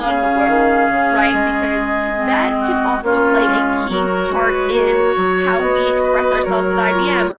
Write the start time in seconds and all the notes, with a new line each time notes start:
0.00 C#3 C#4 G#4 F5
0.47 D#3
0.89 C#3
1.31 G#3 D#5
2.16 C4
2.60 F#4
3.02 A#3 C#4 F4 C#5
3.47 G#3
3.88 F#3 F#4 A#4
4.29 G#3
4.35 B4
4.72 A#3 C#5
5.16 F#3
5.57 B3 D#5
6.03 B4
6.43 F#3 A#4 C#5
6.89 F4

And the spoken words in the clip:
on in the world, right? Because that can also play a key part in how we express ourselves as IBM.